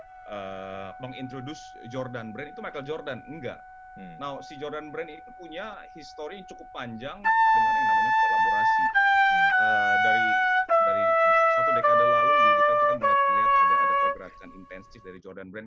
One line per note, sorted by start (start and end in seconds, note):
0.00 7.21 F#5
7.23 8.94 A5
8.94 9.50 G5
9.50 10.66 F#5
10.68 11.82 E5
11.82 12.98 D5
13.02 14.17 C#5